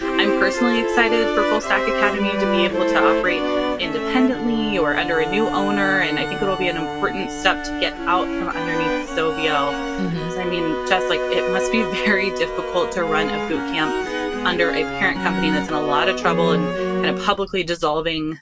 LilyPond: <<
  \new Staff \with { instrumentName = "violin" } { \time 4/4 \tempo 4 = 111 c''2 d''4 e''4 | d''4 c''4 d''4 e''4 | fis''1~ | fis''2.~ fis''8. g''16~ |
g''8. fis''2 dis''4~ dis''16~ | dis''1 | f''4 fis''2 f''4 | fis''4 dis''4 cis''2 | }
  \new Staff \with { instrumentName = "violin" } { \time 4/4 g'4 a'4. b'8 c''4 | b'4 a'4 fis'4 a'4~ | a'1~ | a'2.~ a'8. b'16~ |
b'8. cis''2 b'4~ b'16~ | b'1~ | b'4 ais'4 gis'2 | ais'4 fis'4 gis'4 fis'4 | }
  \new Staff \with { instrumentName = "viola" } { \time 4/4 e'4 f'2 g'4~ | g'8 f'8 e'4 d'4 cis'4 | d'1~ | d'2~ d'8. e'4 d'16~ |
d'8. cis'2 fis'4~ fis'16~ | fis'1 | gis'4 cis'8 fis'8 dis'8 b8 cis'4~ | cis'4 b2 ais4 | }
  \new Staff \with { instrumentName = "cello" } { \time 4/4 c'4 f'8 e'8 d'4 c'4 | g4 a4 b4 a4 | d1~ | d4.~ d16 d'4 cis'4 b16~ |
b8. ais2 b4~ b16~ | b2. ais4 | gis4 ais8 dis'8 b8 gis8 cis'8 cis8 | fis4 b4 f4 fis4 | }
>>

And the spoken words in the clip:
I'm personally excited for Full Stack Academy to be able to operate independently or under a new owner. And I think it'll be an important step to get out from underneath Zovio. Because mm-hmm. I mean, just like it must be very difficult to run a boot camp under a parent company that's in a lot of trouble and kind of publicly dissolving